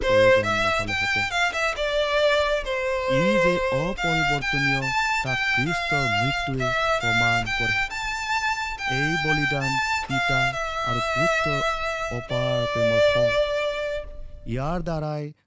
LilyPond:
\new Staff \with { instrumentName = "violin" } { \time 4/4 \tempo 4 = 137 c''4 e''4 g''4 f''8 e''8 | d''2 c''2~ | c''4 f''4 g''4 a''4 | g''4 f''2 e''4 |
f''4 g''4 a''2 | g''2 a''4 f''4 | e''1 | d''1 | }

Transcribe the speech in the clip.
প্ৰয়োজন নহ'লেহেঁতেন। ই যে অপৰিৱৰ্তনীয় তাক খ্ৰীষ্টৰ মৃত্যুৱে প্ৰমাণ কৰে। এই বলিদান পিতা আৰু পুত্ৰৰ অপাৰ প্ৰেমৰ ফল। ইয়াৰ দ্বাৰাই